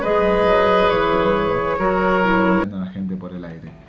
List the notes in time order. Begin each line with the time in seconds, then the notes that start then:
0.00 G#3 G#4 B4 D#5
0.46 F#3
0.89 E3 C#5
1.78 F#3 F#4 A#4
2.23 E4